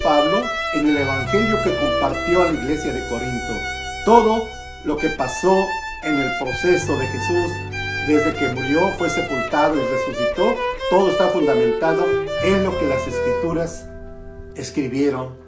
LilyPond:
\new Staff \with { instrumentName = "violin" } { \time 4/4 \tempo 4 = 142 d''4 e''4 fis''4 e''4 | d''4 e''4 fis''2~ | fis''2.~ fis''8. g''16~ | g''16 a''2 f''4 g''8.~ |
g''16 a''2 g''4 e''8 f''16~ | f''16 g''4 f''8. e''8 d''8 c''4 | d''8 c''8 b'8 c''8 d''4 a'4 | g'4 d''4 c''4 b'4 | }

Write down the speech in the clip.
Pablo en el evangelio que compartió a la iglesia de Corinto. Todo lo que pasó en el proceso de Jesús desde que murió, fue sepultado y resucitó, todo está fundamentado en lo que las escrituras escribieron